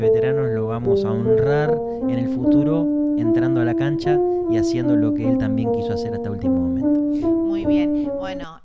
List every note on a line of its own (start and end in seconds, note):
0.00 0.80 A3
0.84 1.24 G3
1.24 1.64 A3
1.64 2.01 A#3
2.01 2.41 C4
2.43 3.22 D4
3.22 4.02 E4
4.04 4.44 F4
4.44 4.82 E4
4.82 5.22 D4
5.23 5.63 C4
5.63 6.43 A#3
6.43 6.81 C4
6.81 7.21 D4
7.22 7.62 E4
7.64 8.03 D4
8.03 8.43 C#4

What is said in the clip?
veteranos lo vamos a honrar en el futuro entrando a la cancha y haciendo lo que él también quiso hacer hasta último momento. Muy bien, bueno,